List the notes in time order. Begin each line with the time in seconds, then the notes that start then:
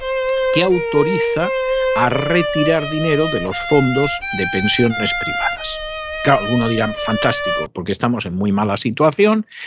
0.00 C5
0.70 A#4
1.38 C5
2.10 D5
2.78 D#5
3.51 F5
4.21 G5
4.89 F5
5.57 D#5
6.96 D5